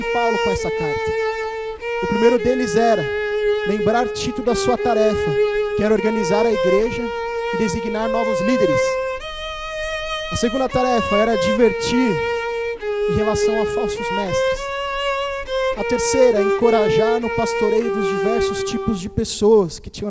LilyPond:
\new Staff \with { instrumentName = "violin" } { \time 4/4 \tempo 4 = 101 ais'4 a'2 ais'4 | gis'2.~ gis'8 g'8 | gis'2 ais'4 c''8 ais'8~ | ais'4. c''2 dis''8~ |
dis''2 cis''4 c''8 ais'8~ | ais'4. gis'2 ais'8 | c''8 cis''4. c''8 ais'4 g'8 | a'4 ais'4 g'2 | }